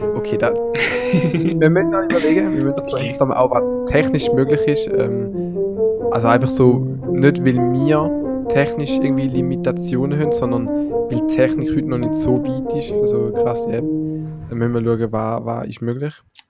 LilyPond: \new Staff \with { instrumentName = "tuba" } { \time 4/4 \tempo 4 = 135 gis4 ais4 b4 e4 | e'4 dis'4 cis'2 | b4 c'8 ais8 a4 g4 | f8 g8 a8 ais8 c'4 c8. c'16 |
f4 f'8 e'8 d'8 c'8 ais4 | c'4 f2 ais8 c'8 | d'8 ais8 dis'4 dis4 dis'8 d'8 | c'8 ais8 gis4 ais4 dis4 | }